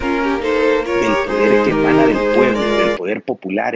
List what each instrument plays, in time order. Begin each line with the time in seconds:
0.00 cello A#3, viola C#4, violin F4 A#4
0.23 violin G4
0.39 viola D#4, violin A4 C5
0.85 viola F4, violin A#4 C#5
1.06 viola G4
1.26 cello G#3, violin D#4 C5, viola G#4
1.68 cello D#3, viola G4, violin A#4
2.12 cello G#3, viola G#4, violin C5
2.53 violin F4 D5, viola A#4